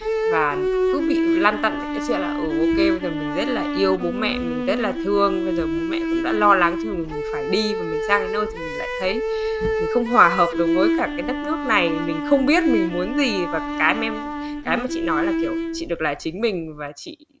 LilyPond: \new Staff \with { instrumentName = "viola" } { \time 4/4 \tempo 4 = 121 a'4 fis'4 e'4 d'4~ | d'4 e'4 d'2 | b2 e'2~ | e'2~ e'16 a'4.~ a'16~ |
a'4~ a'16 b'4 a'4.~ a'16~ | a'16 b'4 e'4 d'4.~ d'16~ | d'4~ d'16 e'8. d'2~ | d'4. b8 e'2 | }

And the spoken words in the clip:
và cứ bị lan tận cái chuyện là ừ ok, bây giờ mình rất là yêu bố mẹ, mình rất là thương, bây giờ bố mẹ cũng đã lo lắng cho mình mình phải đi và mình sang cái nơi thì mình lại thấy mình không hòa hợp được với cả cái đất nước này, mình không biết mình muốn gì và cái mà em, cái mà chị nói là, kiểu, chị được là chính mình và chị